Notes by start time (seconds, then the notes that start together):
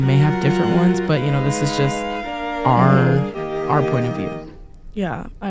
0.00 F#3 F#4 A#4 F#5
0.27 F4
1.11 G#3 D#4 B4 F5
2.23 A#3 D4 A#4
2.79 G#4
3.33 D#3 A#3 G4 D#5